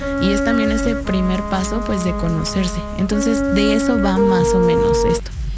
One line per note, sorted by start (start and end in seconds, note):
0.00 1.03 C#4
1.04 3.10 G#3
3.10 4.14 C#4
4.14 5.18 A#3